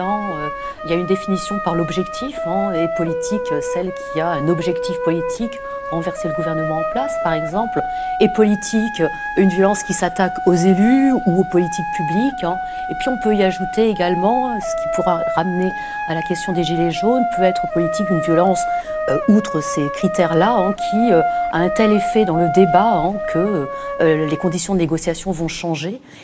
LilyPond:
\new Staff \with { instrumentName = "flute" } { \time 4/4 \tempo 4 = 78 cis''4 dis''2 e''4 | b'4 cis''4 b'4 cis''4 | dis''4 e''8. fis''4~ fis''16 gis''4~ | gis''4 fis''2 gis''4 |
fis''2 gis''4 e''4 | gis''4. fis''8 f''4 dis''4 | f''8 dis''8 cis''4 dis''4 f''4 | dis''8 f''16 fis''16 f''4 dis''8 cis''4. | }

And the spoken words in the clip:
Hein. Euh, il y a une définition par l'objectif, hein, et politique, celle qui a un objectif politique, renverser le gouvernement en place, par exemple, et politique, une violence qui s'attaque aux élus ou aux politiques publiques. Hein. Et puis on peut y ajouter également, ce qui pourra ramener à la question des gilets jaunes, peut être politique une violence, euh, outre ces critères-là, qui euh, a un tel effet dans le débat que les conditions de négociation vont changer